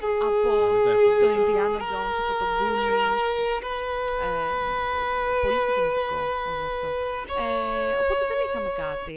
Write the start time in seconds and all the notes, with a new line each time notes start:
0.00 G#4
1.79 A#4
3.62 B4
7.28 C#5